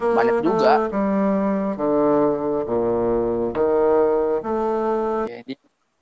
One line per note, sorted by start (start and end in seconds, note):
0.00 0.42 A#3
0.45 0.89 A3
0.91 1.76 G3
1.76 2.65 D3
2.66 3.53 A#2
3.53 4.41 D#3
4.42 5.27 A3